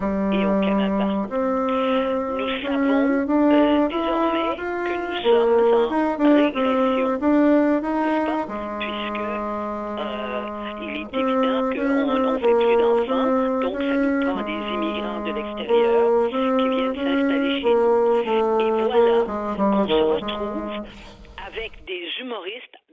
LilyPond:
\new Staff \with { instrumentName = "bassoon" } { \time 4/4 \tempo 4 = 92 g2 c'2 | cis'4 d'4 e'4 f'4 | ais4 dis'8 d'8 c'4 d'4 | dis'4 gis2.~ |
gis4 c'4 cis'8 c'8 ais4 | c'4 cis'4 gis2 | ais4 c'4 cis'4 ais4 | a4 ais8 gis8 g8 dis8 gis4 | }